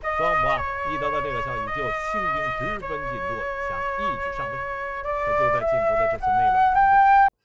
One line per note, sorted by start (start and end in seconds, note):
0.02 0.57 D#5
0.57 1.67 C#5
1.67 2.79 D#5
2.81 5.04 C#5
5.04 5.60 D5
5.60 6.16 E5
6.20 6.74 F#5
6.74 7.28 G5